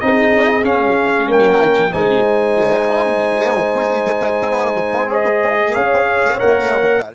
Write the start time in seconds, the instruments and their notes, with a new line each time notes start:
0.00 tuba C4, trombone D#4, horn G#4, trumpet D#5
0.63 trombone C#4, tuba C#4, trumpet F5
1.27 tuba A#3, horn A#4, trumpet G5
1.91 tuba G#3, trombone D#4, horn C5, trumpet G#5
5.09 trombone G#4, trumpet D#5
5.72 tuba C#4, horn C#5, trumpet F5
6.39 tuba A#3, trombone A#4, trumpet F#5